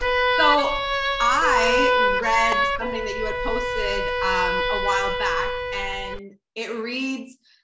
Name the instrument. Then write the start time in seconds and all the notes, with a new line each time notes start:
oboe
0.01 B4
0.57 C#5
1.41 B4
2.23 C#5
2.80 B4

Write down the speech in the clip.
So I read something that you had posted um, a while back, and it reads,